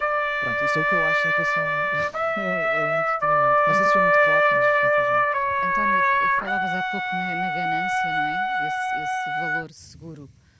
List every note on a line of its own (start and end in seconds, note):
0.00 2.12 D5
2.13 3.20 E5
3.20 5.33 D5
5.33 6.40 C#5
6.46 9.64 F#5